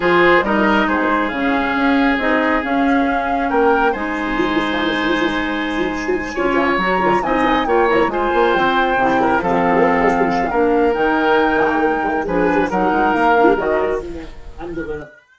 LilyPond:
<<
  \new Staff \with { instrumentName = "flute" } { \time 4/4 \tempo 4 = 137 c''4 dis''4 c''4 f''4~ | f''4 dis''4 f''2 | g''4 gis''2.~ | gis''2.~ gis''8 ais''8~ |
ais''8 gis''4 g''8 ais''8 gis''4 g''8~ | g''4. f''2~ f''8~ | f''4 g''2. | gis''4 fis''4 f''4 dis''4 | }
  \new Staff \with { instrumentName = "oboe" } { \time 4/4 gis'4 ais'4 gis'2~ | gis'1 | ais'4 c''2.~ | c''2~ c''8 cis''4.~ |
cis''8 dis''4 cis''4 c''4.~ | c''4 ais'8 a'2~ a'8 | ais'1 | b'4 ais'2. | }
  \new Staff \with { instrumentName = "clarinet" } { \time 4/4 f'4 dis'2 cis'4~ | cis'4 dis'4 cis'2~ | cis'4 dis'2.~ | dis'2~ dis'8 f'4 fis'8 |
f'8 dis'4 f'8 e'8 f'4.~ | f'8 e'4 c'2~ c'8 | d'4 dis'2. | d'4 dis'4. d'8 fis'4 | }
  \new Staff \with { instrumentName = "bassoon" } { \time 4/4 f4 g4 gis4 cis4 | cis'4 c'4 cis'2 | ais4 gis2.~ | gis2~ gis8 cis'4 fis8~ |
fis8 c'4 ais4 gis8 ais8 c'8~ | c'8 c4 f2~ f8 | ais4 dis2. | f4 fis8 gis8 ais4 dis4 | }
>>